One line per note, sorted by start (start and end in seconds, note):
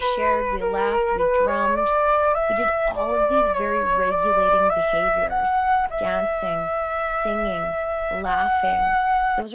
0.00 0.59 B4
0.60 1.17 A#4
1.17 1.47 B4
1.47 1.75 C#5
1.75 2.34 D5
2.34 2.93 E5
2.95 3.53 D5
3.53 4.10 C#5
4.10 4.69 D5
4.69 5.28 E5
5.29 5.87 F#5
5.90 8.24 E5
8.24 9.41 F#5